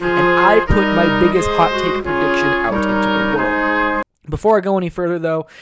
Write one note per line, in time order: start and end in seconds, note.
0.00 0.66 F3
0.00 0.67 F4
0.00 0.66 G#4
0.00 0.67 C5
0.66 1.36 G3
0.66 1.34 D#4
0.66 1.34 A#4
0.66 2.01 D#5
1.34 2.03 G#3
1.34 1.67 G#4
1.34 2.02 C5
1.70 2.02 F#4
2.02 2.68 C#3
2.02 2.70 F4
2.02 2.72 G#4
2.02 3.37 C#5
2.68 3.35 G3
2.68 4.03 D#4
2.68 3.37 A#4
3.35 4.03 G#3
3.35 4.03 G#4
3.35 4.03 C5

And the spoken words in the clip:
and i put my biggest hot take prediction out into the world before I go any further, though,